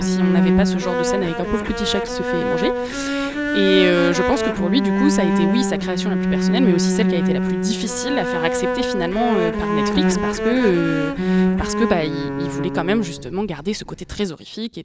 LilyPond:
\new Staff \with { instrumentName = "cello" } { \time 4/4 \tempo 4 = 145 fis2 b4 ais8 gis8 | ais4 b2 cis'4 | d'4. cis'8 b8 a8 g4~ | g2 fis2~ |
fis2. b4~ | b2 a4 gis4 | fis8 gis8 a8 b8 cis'4 fis4 | gis4 cis2. | }